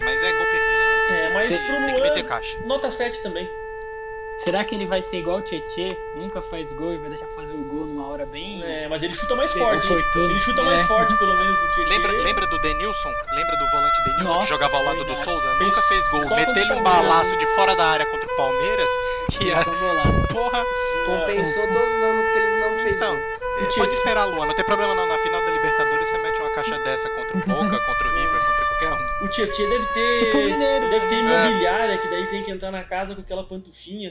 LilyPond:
\new Staff \with { instrumentName = "oboe" } { \time 4/4 \tempo 4 = 59 a'4. gis'8 a'2~ | a'1~ | a'4 d''2.~ | d''4 e''4 c''4 d''4 |
f''8 a'4. b'4 cis''4 | b'4 a'2 b'4 | a'2. d''4~ | d''4 cis''4 a'2 | }